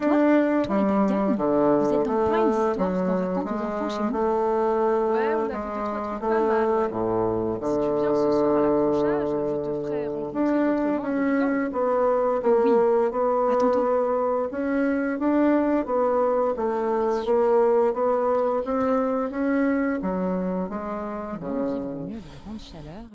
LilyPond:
\new Staff \with { instrumentName = "bassoon" } { \time 4/4 \tempo 4 = 87 d'4 g4 d4 a4 | fis4 gis4 a2 | gis4 a4 a,4 d4~ | d2. d'4 |
cis'4 b4 ais4 b4~ | b4 cis'4 d'4 b4 | a4 ais4 b4 c'4 | cis'4 fis4 gis4 cis4 | }